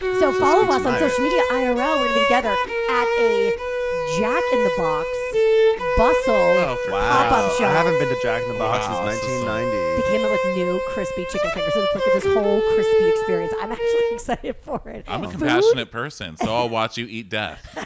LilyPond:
\new Staff \with { instrumentName = "violin" } { \time 4/4 \tempo 4 = 135 fis'2 b'2 | cis''4. b'8 ais'2 | b'1 | a'4 b'4 c''4 b'4~ |
b'1 | c''1~ | c''4. d''16 e''16 d''4 c''8 g'8 | a'2. ais'4 | }